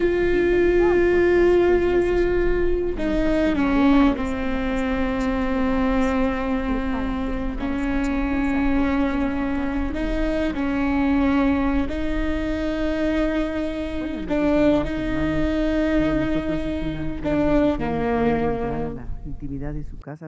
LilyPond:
\new Staff \with { instrumentName = "viola" } { \time 4/4 \tempo 4 = 101 f'1~ | f'4 dis'4 cis'4 c'4~ | c'1~ | c'8. cis'2.~ cis'16~ |
cis'8. dis'4 cis'2~ cis'16 | dis'1 | d'4 dis'2.~ | dis'4 d'4 ais2 | }